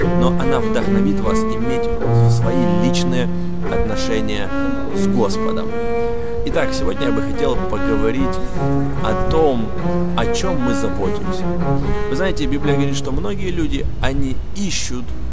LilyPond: \new Staff \with { instrumentName = "double bass" } { \time 4/4 \tempo 4 = 147 f4 ais8 a8 g4 a4 | ais4 ais,4 f2~ | f4 ais8 c'4. cis'4 | g4 a4 ais2 |
c'4 cis'4 ais8 fis8 cis'4 | fis4 cis4 fis2 | f4 ais8 c'8 cis'4 gis8 fis8 | f8 cis8 gis2 cis4 | }